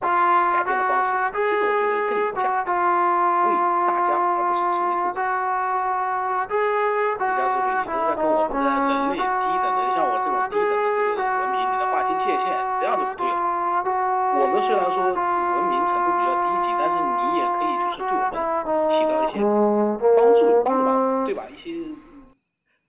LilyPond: \new Staff \with { instrumentName = "trombone" } { \time 4/4 \tempo 4 = 90 f'4 fis'4 gis'4. fis'8 | f'2.~ f'8. fis'16~ | fis'4.~ fis'16 gis'4 fis'4 e'16~ | e'16 dis'8 cis'4 fis'2 gis'16~ |
gis'8. fis'2. f'16~ | f'8. fis'2 f'4~ f'16~ | f'2. fis'8 e'8 | dis'4 gis4 ais4 c'4 | }